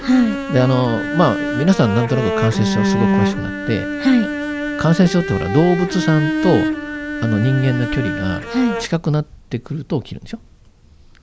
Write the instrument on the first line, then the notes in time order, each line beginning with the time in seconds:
cello
0.00 C#4
0.85 D4
1.68 A#3
2.09 A3
2.54 G3
3.32 D4
5.05 G4
5.89 D#4
6.73 D4
8.42 A#3